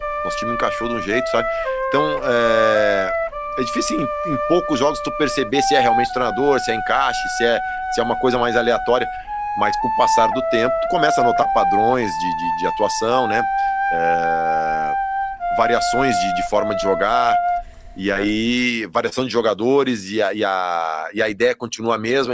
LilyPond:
\new Staff \with { instrumentName = "flute" } { \time 4/4 \tempo 4 = 109 d''2 e''4 c''4 | d''4 e''4 d''2~ | d''2 g''4 fis''4~ | fis''1~ |
fis''8. gis''4 a''4 e''4 f''16~ | f''8. g''4 a''2 g''16~ | g''1 | f''2 e''4 f''4 | }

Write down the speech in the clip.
Nosso time encaixou de um jeito, sabe? Então, é, é difícil em, em, poucos jogos tu perceber se é realmente treinador, se é encaixe, se é, se é uma coisa mais aleatória. Mas com o passar do tempo, tu começa a notar padrões de, de, de atuação, né? É, variações de, de forma de jogar, e aí variação de jogadores, e a, e, a, e a ideia continua a mesma,